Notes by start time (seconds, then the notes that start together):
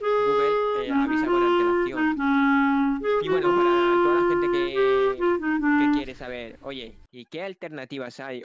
0.00 G#4
0.86 C#4
1.05 D#4
1.25 F4
1.92 D#4
2.15 C#4
3.00 G#4
3.24 F#4
3.41 F4
4.71 G4
5.17 F4
5.38 D#4
5.58 D4